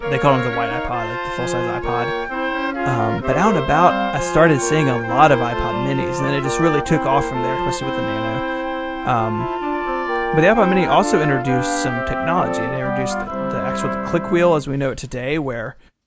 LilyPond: <<
  \new Staff \with { instrumentName = "flute" } { \time 4/4 \tempo 4 = 131 f''2 a''4 gis''4 | g''2 f''4 e''4 | f''4 gis''4 g''2 | a''2 g''2 |
a''4 g''2. | a''2 g''2 | f''2 e''4 d''4~ | d''4 c''2. | }
  \new Staff \with { instrumentName = "oboe" } { \time 4/4 cis''2 c''2 | cis''4 c''4 gis'8 ais'8 c''4~ | c''2 cis''4 c''4~ | c''4. d''16 e''16 d''4 c''4~ |
c''1~ | c''4 d''2 c''8 ais'8 | a'4 g'2 a'4 | g'8 f'8 e'2. | }
  \new Staff \with { instrumentName = "clarinet" } { \time 4/4 ais'2 f'2~ | f'4 e'4 f'4 g'4 | c'4 f'2 e'4 | f'2. e'4 |
f'4 e'2. | f'2. e'4 | f'4 d'4 c'2 | b4 g2. | }
  \new Staff \with { instrumentName = "bassoon" } { \time 4/4 ais8 c'8 cis'8 dis'8 f'4 f4 | ais4 c'8 cis'4. c'8 ais8 | gis8 g8 f4 ais4 c'8 ais8 | a8 g8 f4 ais4 c'8 ais8 |
a8 f8 c'2. | f'8 e'8 d'8 c'8 ais4 c'4 | d'4 b4 c'4 f4 | g4 c2. | }
>>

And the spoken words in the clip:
They call them the white iPod, like the full size iPod. Um, but out and about, I started seeing a lot of iPod Minis, and then it just really took off from there, especially with the Nano. Um, but the iPod Mini also introduced some technology. It introduced the, the actual the click wheel as we know it today, where